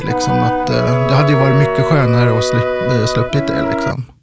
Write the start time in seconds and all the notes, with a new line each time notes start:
0.00 B3 D#4 B4 F#5
0.67 G#4 C#5 E5
1.31 A#3 F#4
1.96 B3 B4 D#5
3.27 C#4 E4 E5
3.62 A#4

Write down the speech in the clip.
Liksom, att, eh, det hade ju varit mycket skönare att slupp, eh, sluppit det. Liksom.